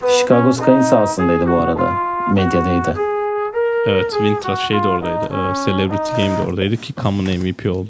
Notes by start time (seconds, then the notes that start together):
0.01 B3
0.28 C#4
0.60 D#4
1.17 G#4
1.46 F#4
1.77 F4
2.37 F#4
2.95 G#4
3.53 A#4
4.12 G#4
4.43 F#4
4.71 F4
5.02 D#4
5.29 C#4
5.90 D#4